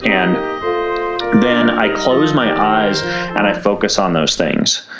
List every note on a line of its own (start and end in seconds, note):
0.00 0.30 C4
0.00 0.59 D#4
0.00 0.61 G4
0.00 1.19 D#5
0.30 0.60 A#3
0.59 1.20 A3
0.59 1.79 F4
0.59 1.20 C5
1.19 1.49 A#3
1.19 2.09 A#4
1.19 1.79 D5
1.49 1.79 D4
1.79 2.11 G3
1.79 2.09 D#4
1.79 2.39 D#5
2.09 2.40 F3
2.09 2.39 F4
2.09 2.38 A4
2.38 3.00 D#3
2.38 2.99 G4
2.38 3.28 A#4
2.38 2.69 D5
2.69 3.59 C5
2.99 3.61 F3
2.99 3.29 F4
3.29 3.60 D#4
3.29 3.59 A4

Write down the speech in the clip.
And then I close my eyes and I focus on those things.